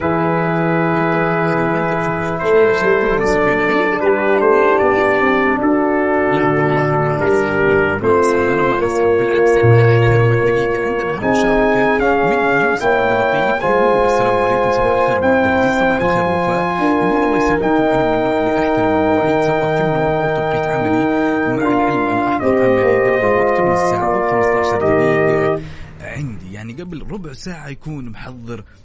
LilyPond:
<<
  \new Staff \with { instrumentName = "trumpet" } { \time 4/4 \tempo 4 = 75 b'2. c''4 | d''4 b'8 c''8 d''4 a'4~ | a'4 ais'4 c''4 cis''4~ | cis''2 gis''4 f''4 |
g''4 gis''2 g''4 | gis''2 g''2~ | g''2. f''4 | dis''2 d''4 dis''4 | }
  \new Staff \with { instrumentName = "horn" } { \time 4/4 gis'2. a'4~ | a'4 g'2 fis'4~ | fis'4 g'4 f'2~ | f'2 gis'2 |
cis''4 c''2.~ | c''4 ais'2.~ | ais'1 | c''2 ais'2 | }
  \new Staff \with { instrumentName = "trombone" } { \time 4/4 e'1 | d'1~ | d'2 c'4 ais4~ | ais2 dis'4 cis'4 |
e'4 f'2 e'4 | f'2 dis'2~ | dis'2. f'4 | g'4 f'2 g'4 | }
  \new Staff \with { instrumentName = "tuba" } { \time 4/4 e2. a8 g8 | fis4 g8 a8 b8 c'8 d'4 | d4 g4 a4 ais4 | ais,4 ais4 c'4 cis'4 |
ais4 gis4. ais8 c'4 | f4 d'4 dis'2 | dis2 dis'4 d'4 | c'8 ais8 gis8 f8 ais4 dis4 | }
>>